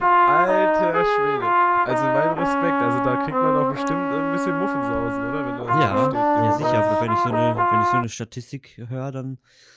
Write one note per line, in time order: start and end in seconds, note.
0.01 0.48 F4
0.48 0.93 D#4
0.93 1.40 G#4
1.41 1.88 F4
1.89 2.36 D#4
2.37 3.30 C#4
3.30 3.74 C4
3.74 5.63 C#4
5.68 5.91 F4
5.91 6.13 C4
6.13 6.60 D4
6.62 7.07 D#4
7.07 7.30 F4
7.31 7.55 D#4
7.57 8.04 F4